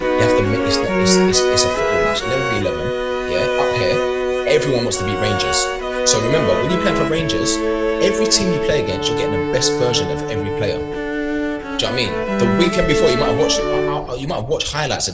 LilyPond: <<
  \new Staff \with { instrumentName = "violin" } { \time 4/4 \tempo 4 = 137 b'4 cis''2 dis''4 | e''4 fis''4 dis''2~ | dis''2.~ dis''16 fis''8.~ | fis''4~ fis''16 dis''2 e''8.~ |
e''16 cis''2.~ cis''8.~ | cis''16 fis''2.~ fis''8.~ | fis''1 | e''2~ e''8 d''4. | }
  \new Staff \with { instrumentName = "violin" } { \time 4/4 fis'4. gis'8 ais'4 b'4~ | b'4 cis''4 b'2~ | b'2.~ b'16 cis''8.~ | cis''4~ cis''16 b'2~ b'8.~ |
b'16 a'2.~ a'8.~ | a'1~ | a'2. b'4~ | b'4 a'2. | }
  \new Staff \with { instrumentName = "viola" } { \time 4/4 dis'4 cis'4 fis'2 | gis'4 fis'2.~ | fis'1~ | fis'2.~ fis'16 e'8.~ |
e'1~ | e'16 d'2.~ d'8.~ | d'1~ | d'2 cis'4 fis'4 | }
  \new Staff \with { instrumentName = "cello" } { \time 4/4 b4 ais4 fis4 b4 | ais8 gis8 ais4 b2~ | b2.~ b16 ais8.~ | ais4~ ais16 b4 a4 gis8.~ |
gis16 a2.~ a8.~ | a16 d2.~ d8.~ | d4 d'4. cis'8 b8 a8 | g4 a2 d4 | }
>>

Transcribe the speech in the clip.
you have to make. It's not. It's it's it's a football match. Eleven v eleven. Yeah, up here, everyone wants to beat Rangers. So remember, when you're playing for Rangers, every team you play against, you're getting the best version of every player. Do you know what I mean? The weekend before, you might have watched, uh, uh, you might have watched highlights of